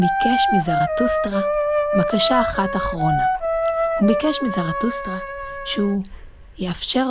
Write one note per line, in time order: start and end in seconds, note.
0.00 0.63 G5
0.66 0.86 F5
0.86 1.29 D#5
1.31 2.10 D5
2.10 2.52 E5
2.53 2.95 C#5
2.96 3.38 F#5
3.40 4.01 E5
4.01 4.21 D5
4.21 6.00 C#5